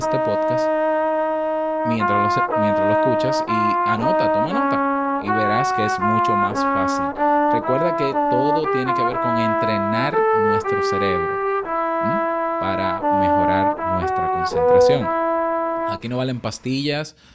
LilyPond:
\new Staff \with { instrumentName = "trombone" } { \time 4/4 \tempo 4 = 120 dis'1 | f'4 dis'2 f'4 | dis'4 cis'4. fis'4. | f'4 cis'4~ cis'16 d'4 e'8.~ |
e'16 d'4 g'8 f'8 e'4.~ e'16~ | e'16 a'4 g'2 e'8.~ | e'2 d'4. e'8 | fis'4 b4 e'2 | }